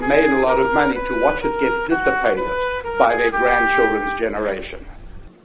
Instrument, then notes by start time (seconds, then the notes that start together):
oboe
0.00 G#4
0.46 A#4
0.94 B4
1.41 A#4
1.89 F#4
2.35 B4
2.83 A#4
3.08 G#4
3.31 G4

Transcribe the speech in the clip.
made a lot of money to watch it get dissipated by their grandchildren's generation.